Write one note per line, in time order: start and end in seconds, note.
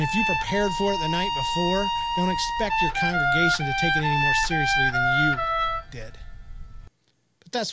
0.00 0.45 A5
0.46 2.69 A#5
2.69 2.92 A5
2.94 3.12 G5
3.12 3.57 F5
3.58 4.02 G5
4.02 4.47 A5
4.49 4.92 G5
4.92 5.36 F5
5.36 5.81 E5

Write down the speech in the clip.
if you prepared for it the night before, don't expect your congregation to take it any more seriously than you did. That's